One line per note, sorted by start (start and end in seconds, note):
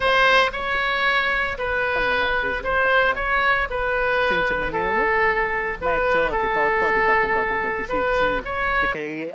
0.00 0.50 C5
0.52 1.57 C#5
1.58 2.63 B4
2.63 3.15 C5
3.15 3.67 C#5
3.69 4.72 B4
4.72 5.77 A4
5.81 6.31 B4
6.31 7.89 A4
7.89 8.41 B4
8.44 8.95 C#5